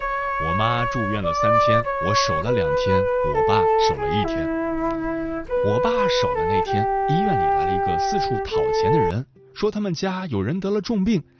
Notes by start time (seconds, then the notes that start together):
0.00 C#5
1.23 D5
1.83 C#5
2.45 B4
3.34 A4
3.97 G#4
4.24 E4
5.48 B4
6.35 A4
6.65 G4
8.50 A4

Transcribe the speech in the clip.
我妈住院了三天，我守了两天，我爸守了一天。我爸守的那天，医院里来了一个四处讨钱的人，说他们家有人得了重病，